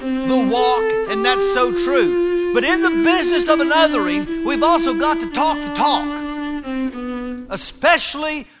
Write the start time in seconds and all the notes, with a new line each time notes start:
0.00 C4
0.54 A4
1.05 G4
1.59 F4
2.66 E4
3.20 F4
3.46 E4
3.73 D4
4.26 E4
5.31 D4
6.63 C4
6.93 B3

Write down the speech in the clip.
the walk, and that's so true. But in the business of anothering, we've also got to talk the talk, especially